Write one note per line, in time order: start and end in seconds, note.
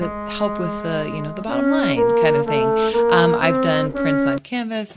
0.00 1.46 G#3
1.47 1.95 C#4
1.95 2.44 A#3
2.45 2.91 A3
2.91 3.39 A#3
3.39 3.88 C4
3.93 4.38 C#4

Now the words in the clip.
it help with the you know the bottom line kind of thing? Um, i've done prints on canvas.